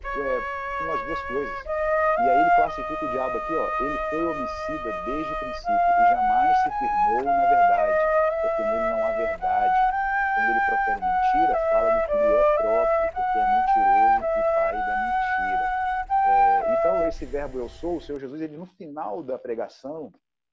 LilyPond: \new Staff \with { instrumentName = "flute" } { \time 4/4 \tempo 4 = 112 cis''2. dis''4 | f''4 dis''2.~ | dis''2~ dis''8 f''4 fis''8~ | fis''8 gis''4 f''4 dis''4 e''8~ |
e''4. fis''4 g''4.~ | g''8 fis''4 e''4 d''4 e''8~ | e''8 fis''4 g''4 e''4 fis''8~ | fis''2 g''4 e''4 | }